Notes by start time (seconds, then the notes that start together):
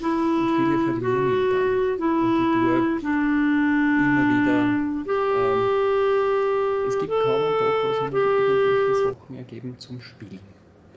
0.00 E4
1.00 F#4
1.98 E4
3.01 D4
5.05 G4
7.07 A4
8.11 G4